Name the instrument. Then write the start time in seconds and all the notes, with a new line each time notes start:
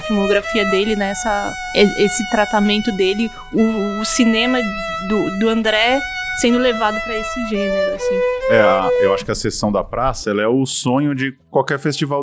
violin
0.00 D#5
0.43 E5
0.81 F#5
3.58 E5
5.64 F#5
6.48 E5
7.54 D5
7.99 B4
8.40 C5
8.81 B4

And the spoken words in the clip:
filmografia dele, né? Esse tratamento dele, o, o cinema do, do André sendo levado para esse gênero, assim. É, a, eu acho que a sessão da praça é o sonho de qualquer festival